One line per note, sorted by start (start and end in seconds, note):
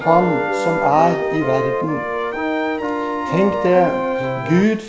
0.00 0.24 A#3
0.00 0.94 D4
0.00 0.48 A#4
0.00 0.92 F5
0.24 0.46 G#3
0.46 0.93 G3
0.46 0.94 B4
0.92 1.17 C4
0.92 1.40 D#4
0.92 1.41 G4
0.92 1.85 D#5
1.18 1.41 A#3
1.40 1.87 A3
1.40 2.33 F4
1.40 1.87 C5
1.87 2.32 A#3
1.87 3.28 A#4
1.87 2.32 D5
2.32 2.79 D#4
2.32 2.81 D#4
2.32 2.78 G5
2.78 3.26 D4
2.78 4.21 F4
2.78 3.71 A#5
3.27 3.50 C4
3.27 3.72 D5
3.50 3.73 A#3
3.72 4.18 C4
3.72 4.42 C5
3.72 4.64 G5
4.18 4.64 C3
4.18 4.64 E4
4.43 4.64 A#4